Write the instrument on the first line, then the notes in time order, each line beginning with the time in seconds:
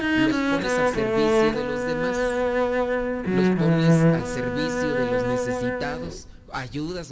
cello
0.00 D#4
0.30 C#4
0.62 B3
0.94 A3
1.53 B3
3.26 F#3
3.56 E3
4.18 B3